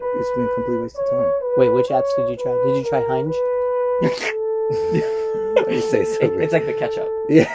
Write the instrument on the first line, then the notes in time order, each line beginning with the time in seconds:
horn
0.00 B4
0.95 C#5
1.41 B4
1.87 C#5
2.37 B4
2.83 A#4
3.25 B4
4.22 A4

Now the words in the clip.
it's been a complete waste of time. Wait, which apps did you try? Did you try Hinge? you say so It- weird. it's like the ketchup. Yeah,